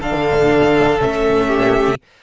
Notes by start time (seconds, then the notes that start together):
0.00 D3 D4 A4 F5
0.99 A3 C#4 E5
1.47 G4